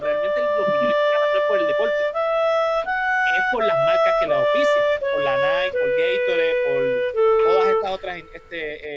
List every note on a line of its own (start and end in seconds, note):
0.00 2.13 D5
2.13 2.84 E5
2.85 3.56 F#5
3.57 4.27 E5
4.27 4.98 D5
5.01 5.72 C#5
5.72 7.14 B4
7.14 7.85 A4